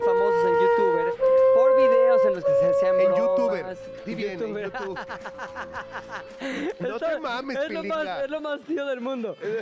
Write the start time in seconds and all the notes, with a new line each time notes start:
0.00 A#4
1.19 C5
2.41 C#5
3.61 C5